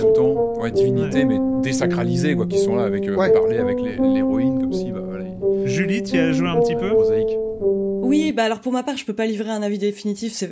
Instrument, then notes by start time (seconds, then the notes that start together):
tuba
0.00 A3
0.35 A#3
0.73 G3
1.12 C4
1.80 F3
2.50 G3
3.25 A3
3.57 B3
3.97 C4
4.70 F#3
5.41 G3
6.11 C4
6.53 A#3
6.88 A3
7.60 G3